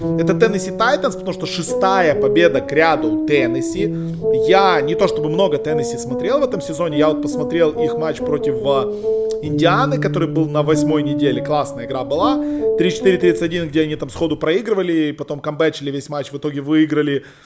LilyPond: \new Staff \with { instrumentName = "tuba" } { \time 4/4 \tempo 4 = 143 e4 fis2. | b4 gis4 cis'4 dis'4 | e'4 e4 a2~ | a4. ais4 b4 cis'8~ |
cis'8 d'4 b4 ais4 b8 | a8 gis4 a4 d4.~ | d4. d'4. cis'4~ | cis'4 d'4 a4 b8 a8 | }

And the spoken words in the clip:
Это Теннесси Тайтанс, потому что шестая победа к ряду у Теннесси. Я не то чтобы много Теннесси смотрел в этом сезоне, я вот посмотрел их матч против а, Индианы, который был на восьмой неделе. Классная игра была. 3-4-31, где они там сходу проигрывали, потом камбэчили весь матч, в итоге выиграли.